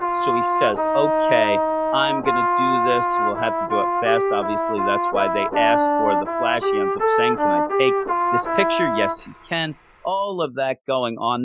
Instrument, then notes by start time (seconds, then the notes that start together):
trombone
0.00 F4
0.76 D#4
2.25 F4
3.34 E4
3.69 F4
4.05 G4
4.41 E4
4.77 F4
5.15 E4
5.53 D4
6.25 E4
6.62 G4
6.99 A4
7.37 D4
7.69 G4
8.08 F4
8.44 E4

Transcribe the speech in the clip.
So he says, okay, I'm going to do this. We'll have to do it fast. Obviously, that's why they asked for the flash. He ends up saying, can I take this picture? Yes, you can. All of that going on.